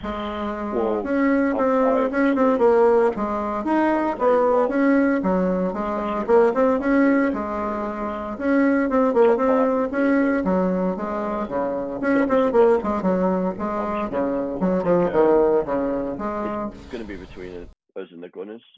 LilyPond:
\new Staff \with { instrumentName = "bassoon" } { \time 4/4 \tempo 4 = 115 gis2 cis'4 c'4 | cis'8 c'8 ais4 gis4 dis'4 | b4 cis'4 fis4 gis4 | ais8 c'8 cis'4 gis2 |
cis'4 c'8 ais8 c'4 cis'4 | fis4 gis4 cis4 cis'8 c'8 | ais8 gis8 fis4 gis4 cis4 | fis8 f8 dis4 cis4 gis4 | }